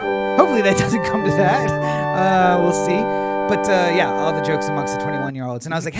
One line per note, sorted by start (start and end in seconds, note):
0.00 1.19 G3
0.00 0.61 D4
0.00 0.91 B4
0.00 0.88 G5
0.61 1.78 G4
0.91 1.19 C5
0.91 2.38 A5
1.19 2.37 D3
1.19 2.37 D5
1.80 2.38 F#4
2.38 5.29 G3
2.38 5.29 D4
2.38 5.29 B4
2.38 5.29 G5